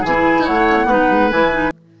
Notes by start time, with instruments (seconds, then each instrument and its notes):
0.00 bassoon E3, clarinet E4, oboe G#4, flute G#5
0.43 bassoon A3, oboe C#5, flute F#5
0.86 bassoon B3, clarinet D#4, oboe B4
1.31 bassoon E3, clarinet E4, flute G#5
1.52 clarinet D#4